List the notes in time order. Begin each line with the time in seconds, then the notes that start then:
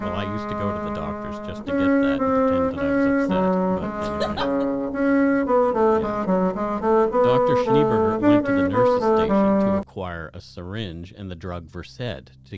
0.00 G#3
1.66 C#4
2.17 C4
2.75 C#4
3.28 F#3
3.80 G#3
4.36 C#3
4.92 C#4
5.46 B3
5.73 A3
6.01 G#3
6.26 F#3
6.55 G#3
6.80 A3
7.11 B3
7.64 A3
8.20 D4
8.42 C#4
8.72 B3
8.99 A3
9.27 G3